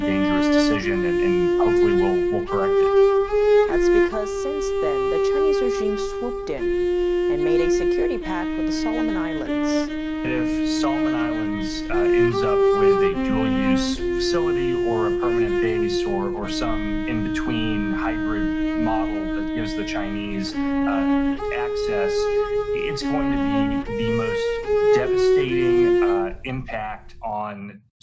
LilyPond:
\new Staff \with { instrumentName = "viola" } { \time 4/4 \tempo 4 = 73 d'4 f'2 g'4 | gis'8 f'8 g'2. | f'2 dis'4. d'8 | dis'2~ dis'8 f'8 g'4 |
c'4 f'2. | dis'1~ | dis'4 cis'4 gis'2 | cis'4 ais'4 gis'8 fis'8 f'4 | }